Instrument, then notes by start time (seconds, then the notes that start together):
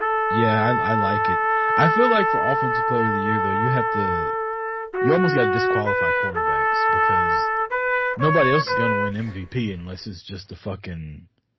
trumpet
0.00 A4
4.93 F#4
5.85 B4
6.35 A4
7.70 B4
8.19 C#5
8.66 B4